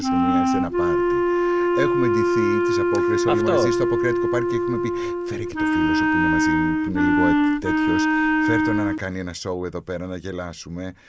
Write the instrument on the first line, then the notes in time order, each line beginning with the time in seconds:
clarinet
0.00 C4
0.69 F4
5.53 D#4
6.92 D4
7.61 D#4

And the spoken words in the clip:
σε, μια, σε ένα πάρτι. Έχουμε ντυθεί τις απόκριες όλοι Αυτό. μαζί στο αποκράτικο πάρτι και έχουμε πει: Φέρε και το φίλο σου που είναι μαζί μου, που είναι λίγο τέτοιος. Φέρ τον να κάνει ένα σοου εδώ πέρα να γελάσουμε.